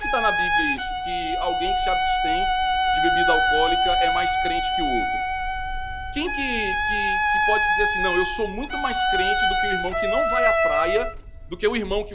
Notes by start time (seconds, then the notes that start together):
0.00 G#5
0.77 F#5
6.26 G#5
8.69 F#5
9.92 E5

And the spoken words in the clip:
que está na Bíblia isso? Que alguém que se abstém de bebida alcoólica é mais crente que o outro. Quem que, que, que pode se dizer assim, não, eu sou muito mais crente do que o irmão que não vai à praia, do que o irmão que